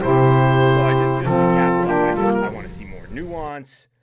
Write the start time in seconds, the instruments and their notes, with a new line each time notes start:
0.00 double bass C3, saxophone E4 G4, oboe C5
1.24 double bass F3, saxophone C4 F4, oboe A4
1.86 double bass A#3, saxophone D4, oboe G4
2.14 double bass G3, saxophone A#3, oboe A4
2.34 oboe A#4